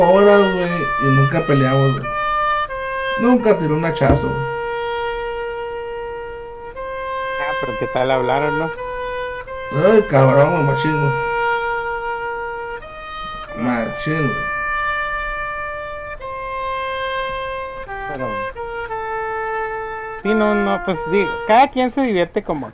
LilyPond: \new Staff \with { instrumentName = "oboe" } { \time 4/4 \tempo 4 = 89 ais'4 d''4 dis''4 d''4 | c''4 ais'2.~ | ais'2 c''2 | ais'4 b'4 c''4 ais'4~ |
ais'2. dis''4 | d''1 | c''2~ c''8 g'8 c''8 ais'8 | a'2 f'4 ais'4 | }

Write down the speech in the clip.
horas, güey, y nunca peleamos, güey. Nunca tiró un hachazo, güey. Ah, pero ¿qué tal hablaron, no? Ay, cabrón, güey, machín, güey. Machín, güey. Pero. Sí, no, no, pues digo, cada quien se divierte como.